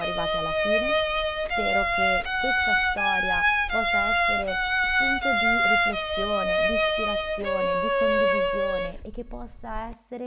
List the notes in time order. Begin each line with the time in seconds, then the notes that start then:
0.00 D#5
1.49 F5
2.25 F#5
2.96 G#5
3.69 F5
4.47 F#5
5.21 F5
5.92 D#5
7.43 C#5